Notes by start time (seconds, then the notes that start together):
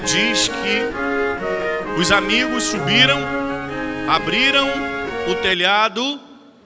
0.00 G#3 D#4 C5 G#5
0.45 A#3 C#4 A#4 F#5
0.67 C4 D#4
0.91 C#4 F4 G#4 F5
1.37 F#3 F#4 A#4 D#5
1.63 F4
1.82 G#3 D#4 G#4 C5
2.30 D#5
2.75 C#3 C#4 F5
3.25 C#4
3.48 F#5
3.68 C4 D#4 G#5
4.14 G#3 G#4 C5
4.59 C#4 C#5 F5
5.06 A#3 A#4 F#5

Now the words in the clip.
diz que os amigos subiram, abriram o telhado